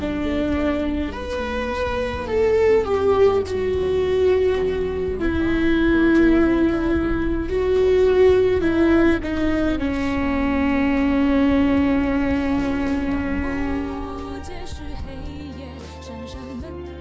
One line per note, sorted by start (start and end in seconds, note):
0.00 1.12 D4
1.12 2.27 B4
2.27 2.84 A4
2.84 3.42 G4
3.47 5.19 F#4
5.19 7.49 E4
7.49 8.61 F#4
8.61 9.18 E4
9.23 9.78 D#4
9.78 14.40 C#4